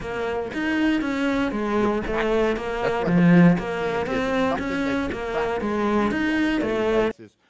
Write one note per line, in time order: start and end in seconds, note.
0.00 0.51 A#3
0.53 1.01 D#4
1.01 1.51 C#4
1.51 2.02 G#3
2.06 2.56 A3
2.56 3.06 A#3
3.06 3.57 F3
3.58 4.06 A#3
4.06 4.57 C4
4.59 5.09 C#4
5.11 5.60 A#3
5.60 6.11 G#3
6.11 6.61 D#4
6.61 7.11 A3